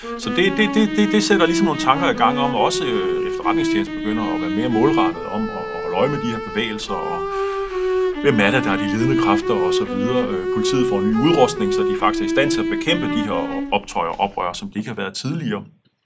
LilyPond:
\new Staff \with { instrumentName = "viola" } { \time 4/4 \tempo 4 = 140 ais8 b8 cis'4 dis'4 e'4 | dis'8 cis'8 b4 fis'2 | e'4 dis'2 e'4 | a'1 |
g'2 fis'4 d'4~ | d'4 e'4 fis'4 b4 | fis'2 gis'4 fis'4 | e'2 d'4 cis'4 | }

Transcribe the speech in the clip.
Så det, det, det, det, det sætter ligesom nogle tanker i gang om, også øh, efterretningstjenesten begynder at være mere målrettet om at, holde øje med de her bevægelser, og hvem er det, der er de ledende kræfter og så videre. Øh, politiet får ny udrustning, så de faktisk er i stand til at bekæmpe de her optøjer og oprør, som de ikke har været tidligere.